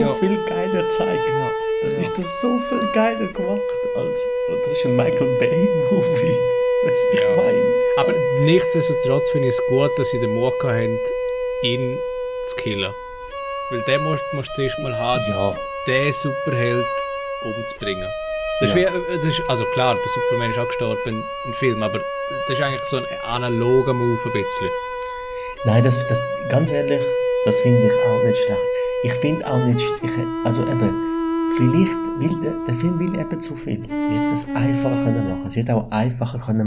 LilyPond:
\new Staff \with { instrumentName = "violin" } { \time 4/4 \tempo 4 = 54 a'2 cis''4 b'4~ | b'1~ | b'1 | cis''4 dis''4 cis''2 |
dis''4 b'2 cis''4~ | cis''4 b'2 cis''4 | b'2~ b'8 a'16 gis'16 e'4~ | e'2~ e'8 d'8 cis'4 | }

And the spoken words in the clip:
ja. viel geiler gezeigt. Ja. Dann ja. ist das so viel geiler gemacht als, das ist ein Michael Bay Movie. Weißt du, ja. ich meine? Aber nichtsdestotrotz finde ich es gut, dass sie den Mut haben, ihn zu killen. Weil den musst, musst du zuerst mal haben, ja. den Superheld umzubringen. Das ja. ist wie, das ist, also klar, der Superman ist auch gestorben im Film, aber das ist eigentlich so ein analoger Move ein bisschen. Nein, das, das, ganz ehrlich, das finde ich auch nicht schlecht. Ich finde auch nicht, ich, also eben, vielleicht will der, der Film will eben zu viel. Die hätte das einfacher können machen. Sie hätte auch einfacher können